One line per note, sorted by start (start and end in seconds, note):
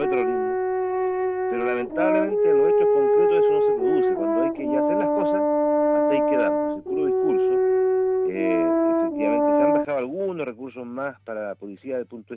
0.00 1.89 F#4
1.89 2.27 D#4
2.27 3.78 G#4
3.78 4.16 F#4
4.16 4.54 E4
4.56 6.84 D4
6.86 8.34 F#4
8.34 9.10 E4
9.10 9.85 D4